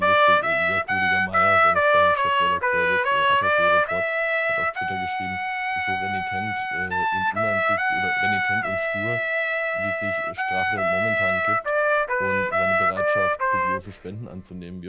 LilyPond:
\new Staff \with { instrumentName = "trumpet" } { \time 4/4 \tempo 4 = 139 d''4 e''4 fis''4 e''4 | d''4 cis''4 b'4 cis''4 | d''4 e''2 fis''4~ | fis''1 |
a''4 e''4 fis''2 | e''1 | fis''4 e''2 d''4 | b'4 e''4 d''4 c''4 | }